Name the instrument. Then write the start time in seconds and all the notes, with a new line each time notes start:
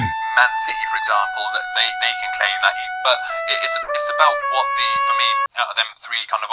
trumpet
0.00 A5
1.12 F#5
3.28 E5
3.87 D5
4.41 C#5